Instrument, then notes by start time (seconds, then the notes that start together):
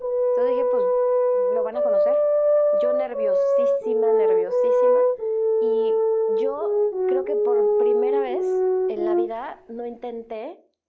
horn
0.00 B4
1.73 D5
3.12 C#5
3.81 A4
4.47 B4
5.18 A4
6.57 G#4
6.91 F#4
7.24 G#4
8.26 F#4
8.96 F4